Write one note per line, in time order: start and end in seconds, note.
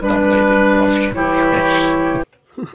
0.00 1.11 G3
0.00 1.12 D4
0.00 1.12 B4
0.00 1.14 B4
1.12 2.24 E3
1.12 2.24 E4
1.12 2.24 G4
1.12 2.23 C#5